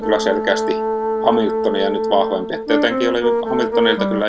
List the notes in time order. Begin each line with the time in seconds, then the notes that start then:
0.00 A3
2.66 D4
2.88 C4
3.21 A#3
3.43 A3
3.70 A#3
3.96 G3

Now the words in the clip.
kyllä selkeästi Hamiltonia nyt vahvempi, että jotenkin oli Hamiltonilta kyllä